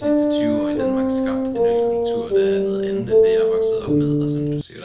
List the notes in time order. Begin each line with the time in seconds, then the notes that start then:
0.01 D4
0.77 C4
1.54 A#3
2.29 G3
3.09 A3
3.86 D3